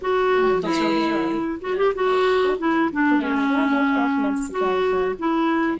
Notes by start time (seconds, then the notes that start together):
0.01 F#4
0.62 E4
1.61 F#4
1.77 G4
1.94 F#4
2.58 E4
2.92 D4
3.21 C#4
4.50 F#4
5.18 E4